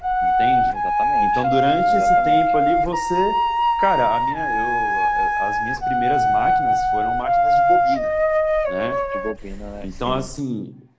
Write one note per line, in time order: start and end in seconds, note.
0.00 0.72 F#5
0.73 1.42 G#5
1.42 2.87 F5
2.91 4.33 A#5
4.33 5.78 G#5
5.79 7.23 F#5
7.23 7.95 F5
7.95 8.65 D#5
8.65 9.37 C#5